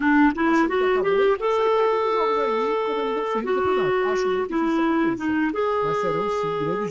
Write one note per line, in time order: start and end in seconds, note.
0.00 0.33 D4
0.34 0.68 E4
0.68 1.02 F#4
1.02 1.37 G4
1.39 3.44 A4
3.44 4.47 F#4
4.48 5.17 E4
5.17 5.51 D#4
5.53 6.90 G#4